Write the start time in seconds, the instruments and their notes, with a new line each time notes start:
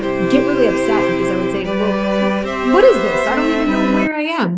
0.00 cello C3, viola E4, violin G4 C5
1.63 cello G3, viola G4, violin B4 D5
2.43 cello C4, violin C5 E5
2.86 cello B3
3.27 cello A3, viola C4
3.67 cello G3, violin B4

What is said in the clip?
get really upset because I would say, well, what is this? I don't even know where I am.